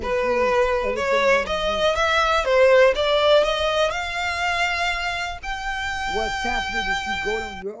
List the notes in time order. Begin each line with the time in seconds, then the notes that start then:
0.02 B4
0.96 C#5
1.46 D#5
1.95 E5
2.45 C5
2.95 D5
3.43 D#5
3.91 F5
5.42 G5